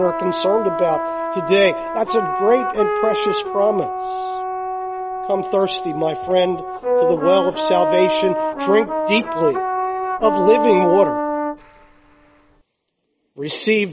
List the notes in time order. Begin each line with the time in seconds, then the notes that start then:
0.00 E4
2.07 F#4
2.77 G#4
3.44 F#4
6.82 B3
7.18 C#4
7.53 D#4
8.55 C#4
8.88 D#4
9.22 E4
9.54 F#4
10.21 D4